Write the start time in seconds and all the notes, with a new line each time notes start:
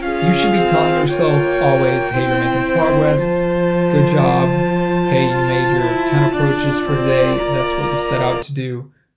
0.00 C#4 F4 G#4 F5
0.55 C4
1.07 A#3 C#5 G5
2.12 C4 E4 C5
3.18 F3 F4 A5
5.29 F4
5.80 E4
6.32 D4 D5
6.85 C4
7.37 A#3 A#5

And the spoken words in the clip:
You should be telling yourself always, hey, you're making progress. Good job. Hey, you made your 10 approaches for today. That's what you set out to do.